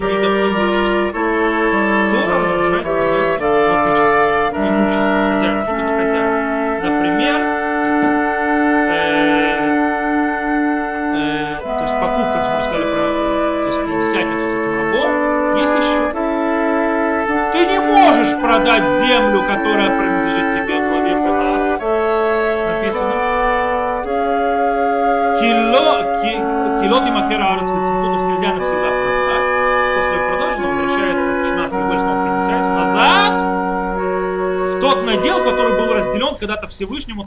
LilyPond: <<
  \new Staff \with { instrumentName = "flute" } { \time 4/4 \tempo 4 = 53 d''4 cis''4 d''8 e''8 f''4 | e''2 fis''2~ | fis''2~ fis''16 e''4 d''8.~ | d''16 cis''4 d''4 e''4 fis''8.~ |
fis''16 g''2 fis''4 e''8.~ | e''16 fis''4 f''2 fis''8.~ | fis''16 a''4 gis''2~ gis''8. | fis''2 cis''4 dis''4 | }
  \new Staff \with { instrumentName = "oboe" } { \time 4/4 ais'4 a'4. cis''8 d''4 | ais'4 a'2.~ | a'2~ a'16 b'4.~ b'16~ | b'16 a'4. gis'8 a'4.~ a'16~ |
a'16 b'4 a'4. b'8 cis''8.~ | cis''16 d''4 cis''2~ cis''8.~ | cis''4~ cis''16 d''4.~ d''16 cis''8 b'8 | ais'2. b'4 | }
  \new Staff \with { instrumentName = "clarinet" } { \time 4/4 g'8 f'8 e'4 f'8 g'8 a'4 | d'4 cis'4 d'2~ | d'2~ d'16 b4 e'8.~ | e'4~ e'16 d'4 e'4 d'8.~ |
d'4~ d'16 e'4 fis'8 g'8 a'8.~ | a'4~ a'16 gis'2 cis'8.~ | cis'16 fis'2~ fis'8. f'4 | cis'2 fis'2 | }
  \new Staff \with { instrumentName = "bassoon" } { \time 4/4 g4 a8 g8 f8 e8 d4 | g4 a4 d'2~ | d'2~ d'16 gis4.~ gis16~ | gis16 a4 b4 cis'4 d'8.~ |
d'16 b4 cis'4 d'4 a8.~ | a16 b4 cis'2 a8 gis16~ | gis16 fis4 b4.~ b16 cis'4 | fis2. b4 | }
>>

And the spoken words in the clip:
видом имущества. Тора разрушает понятие владычества, имущества, хозяин, это что-то хозяин. Например, э, э, то есть покупка, мы уже сказали про то есть пятидесятницу с этим рабом, есть еще. Ты не можешь продать землю, которая принадлежит тебе в главе Бегар. Написано. Макера арец лицемиту, то есть нельзя навсегда продать. После ее продажи она возвращается в шнат Ювель снова в 50 назад в тот надел, который был разделен когда-то Всевышнему,